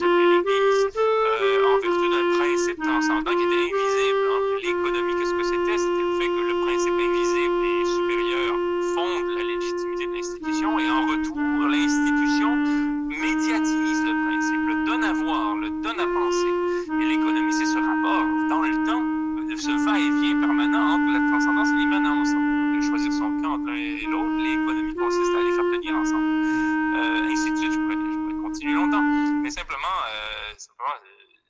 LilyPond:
\new Staff \with { instrumentName = "clarinet" } { \time 4/4 \tempo 4 = 65 f'8 g'8 a'8 g'8 f'4 dis'8 f'8 | g'4 f'2.~ | f'2.~ f'16 dis'8.~ | dis'16 d'2 dis'4.~ dis'16~ |
dis'4~ dis'16 f'4 dis'4.~ dis'16~ | dis'4~ dis'16 d'2~ d'8.~ | d'2 dis'4 f'4 | dis'2. d'4 | }